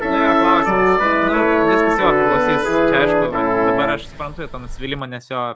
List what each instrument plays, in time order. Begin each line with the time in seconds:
0.00 bassoon C#4, horn E4, trumpet A4, oboe E5
0.65 bassoon F#3, horn F#4, oboe D5
0.99 bassoon G#3, horn E4, trumpet B4
1.31 bassoon A3, oboe C#5
1.66 trumpet A4
1.97 bassoon D3, horn F#4, oboe B4
2.30 horn B3
2.63 bassoon E3, horn E4, trumpet G#4
2.97 horn D4
3.29 bassoon A2, horn C#4, trumpet E4, oboe A4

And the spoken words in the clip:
Na nu, jo, klausimas. Nu, viskas jo priklausys. Čia aišku, dabar aš suprantu tą nusivylimą, nes jo